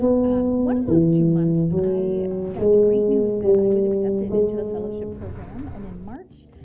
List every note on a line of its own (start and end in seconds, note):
0.00 0.86 B3
0.88 1.71 E3
1.71 2.57 F#3
2.58 3.43 G#3
3.43 4.29 G3
4.30 5.16 G#3